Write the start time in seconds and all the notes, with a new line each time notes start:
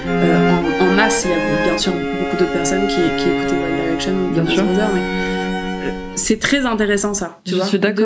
0.00 F3 C4 G#4 F5
0.59 A#3 C#4 A#4 G5
1.21 G#3 D#4 C5 G#5
1.81 C#4 G#4 F5
2.98 C#3
4.41 F#3 F#5
4.48 A#4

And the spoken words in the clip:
euh, en, en masse. Il y a bien sûr beaucoup d'autres personnes qui qui écoutaient One Direction ou. Brothers, mais c'est très intéressant ça, tu Je vois, suis d'accord.